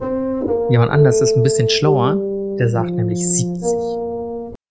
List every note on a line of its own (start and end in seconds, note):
0.00 0.46 C4
0.46 0.92 A#3
0.93 1.82 A3
1.82 2.73 G3
2.73 3.62 F3
3.62 4.52 A#3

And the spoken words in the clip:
Jemand anders ist ein bisschen schlauer, der sagt nämlich 70.